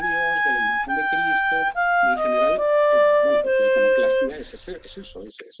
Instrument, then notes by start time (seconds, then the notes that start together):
clarinet
0.00 G#5
0.87 G5
1.74 F5
2.15 D#5
2.58 D5
3.44 C5